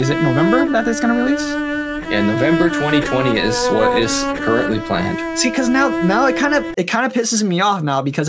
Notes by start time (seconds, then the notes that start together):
0.00 E4
0.67 D4
2.04 E4
2.68 D4
3.05 C#4
3.35 B3
4.03 C#4
4.38 D4
4.72 E4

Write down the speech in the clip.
Is it November that it's going to release? Yeah, November 2020 is what is currently planned. See, because now now it kind of it kind of pisses me off now because